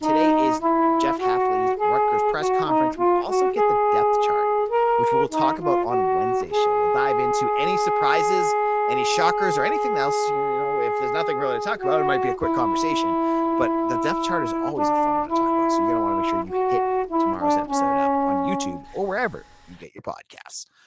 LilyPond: \new Staff \with { instrumentName = "saxophone" } { \time 4/4 \tempo 4 = 102 dis'4 e'4 fis'4 gis'4 | fis'8 dis'8 f'8 fis'8 gis'2 | ais'4 dis'8 f'8 fis'4 gis'4~ | gis'1~ |
gis'1 | fis'4 e'2.~ | e'4 d'4 e'2 | fis'4 e'8 d'8 cis'2 | }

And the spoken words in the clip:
Today is Jeff Hafley's Rutgers press conference. We also get the depth chart which we'll talk about on Wednesday's show. We'll dive into any surprises, any shockers, or anything else. You know, if there's nothing really to talk about, it might be a quick conversation. But the depth chart is always a fun one to talk about. So you're going to want to make sure you hit tomorrow's episode up on YouTube or wherever you get your podcasts.